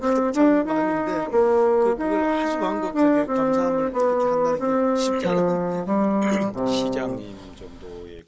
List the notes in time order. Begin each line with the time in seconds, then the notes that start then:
0.00 C4
0.34 D4
0.65 D#4
1.31 A#3
1.97 D#4
2.93 D4
3.26 C4
3.92 B3
4.59 C4
5.23 F3
5.86 G3
6.53 C3